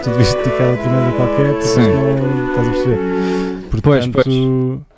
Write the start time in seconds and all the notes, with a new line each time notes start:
0.00 B3 F#4 B4 D5
0.41 A3
0.74 G#3 E4 E5
1.12 D5
1.44 A3 A4 C#5
2.17 B3 D4 F#4 B4
2.88 F#3 C#4 A4